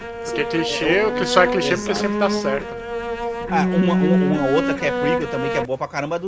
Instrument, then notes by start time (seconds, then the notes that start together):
cello
0.00 A#3
0.87 B3
1.73 G#3
2.60 A#3
3.48 F#3
4.34 C#4
4.78 B3
5.21 A#3